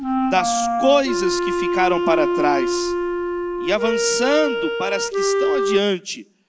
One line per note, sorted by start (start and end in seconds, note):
0.00 0.33 C4
0.33 1.01 A#3
1.04 3.77 F4
3.77 5.11 A#4
5.11 5.80 G4